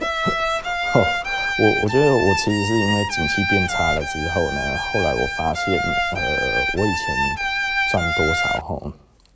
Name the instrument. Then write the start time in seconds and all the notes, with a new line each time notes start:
violin
0.00 E5
0.63 F5
1.24 G5
1.88 A5
2.49 A#5
3.09 G5
3.68 F5
4.00 G5
5.54 F5
6.15 G5
6.77 A5
7.36 G5
7.97 F5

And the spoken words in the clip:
我我觉得我其实是因为景气变差了之后呢，后来我发现，呃，我以前。赚多少吼，